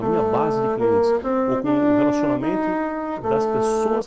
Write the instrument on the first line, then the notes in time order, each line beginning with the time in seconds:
bassoon
0.00 A3
0.78 A#3
1.23 C4
1.63 D4
2.40 D#4
3.22 A3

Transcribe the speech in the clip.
a minha base de clientes ou com o relacionamento das pessoas